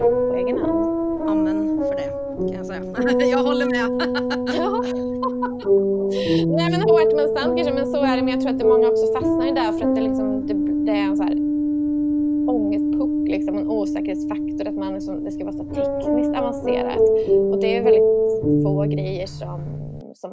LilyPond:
\new Staff \with { instrumentName = "tuba" } { \time 4/4 \tempo 4 = 101 b4 e'4 dis'4 cis'4 | fis4 b2.~ | b4. g4 e4 a8~ | a8 b4 c'4 a4 e'8~ |
e'8 c'4 d'2~ d'8~ | d'1~ | d'2~ d'8 cis'8 d'8 cis'8 | b8 a8 g4 a4 d4 | }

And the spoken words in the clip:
upp på egen hand. Amen för det kan jag säga. jag håller med. Nej men hårt men sant kanske, men så är det. Men jag tror att det många också fastnar i det för att det, liksom, det, det är en så här ångestpuck, liksom, en osäkerhetsfaktor, att man liksom, det ska vara så tekniskt avancerat. Och det är väldigt få grejer som, som